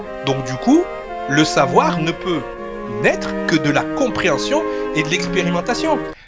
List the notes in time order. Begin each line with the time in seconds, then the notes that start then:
0.00 C4 C5 D#5
0.06 G4
0.54 A#3
1.03 A3 F4 F5
1.57 F3
2.08 A#3 C#5
2.57 G#3 A#4
2.84 G#4
3.08 G3 D#4 A#4 D#5
3.57 D#3
4.08 G#3 G#4 C5
4.62 C4
5.11 F3 C#4 C#5
5.60 D#3 D#4 G4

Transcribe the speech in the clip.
Donc du coup, le savoir ne peut naître que de la compréhension et de l'expérimentation.